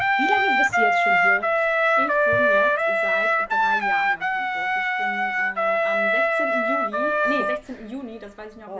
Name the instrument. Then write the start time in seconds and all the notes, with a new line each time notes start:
trumpet
0.00 G5
0.72 F5
1.42 E5
2.08 D5
2.76 E5
3.49 A5
3.81 G5
4.20 F#5
5.55 E5
6.92 D5